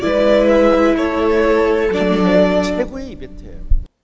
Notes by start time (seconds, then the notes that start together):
0.00 G#3 E4 B4 D5
0.47 E5
0.96 A3 A4 C#5
1.88 F#3 D4 D5